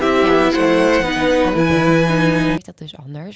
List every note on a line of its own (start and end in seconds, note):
0.00 0.27 C4
0.00 1.03 E4
0.00 0.51 G4
0.00 0.52 E5
0.27 0.53 B3
0.52 1.01 A3
0.52 1.04 C5
0.52 1.55 F#5
1.01 1.53 B3
1.01 1.54 D#4
1.01 2.57 B4
1.54 2.57 E3
1.54 2.06 E4
1.54 2.57 G#5
2.08 2.57 D#4